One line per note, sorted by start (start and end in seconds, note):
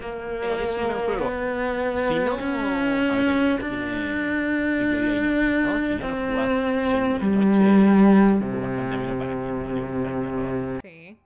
0.00 1.18 A#3
1.18 2.38 B3
2.39 3.59 C#4
3.61 6.01 D4
6.01 7.20 C4
7.20 8.40 G3
8.41 10.81 C3